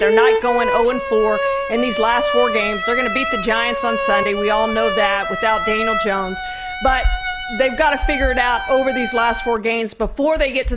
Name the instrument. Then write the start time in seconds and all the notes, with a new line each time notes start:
violin
0.00 A4
0.41 B4
0.88 C#5
1.73 D5
2.60 E5
3.47 C#5
4.32 D5
5.21 E5
6.08 F#5
7.82 G5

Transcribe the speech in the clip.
They're not going 0 and 4 in these last four games. They're going to beat the Giants on Sunday. We all know that without Daniel Jones. But they've got to figure it out over these last four games before they get to